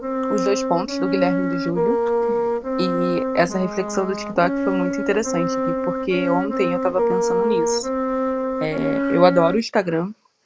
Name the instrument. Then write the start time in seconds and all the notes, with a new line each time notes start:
bassoon
0.00 C4
0.86 C#4
1.74 A#3
2.62 C4
3.48 G#3
4.34 C#4
5.23 C4
6.08 C#4
6.49 C4
6.96 A#3
7.81 C4
8.69 C#4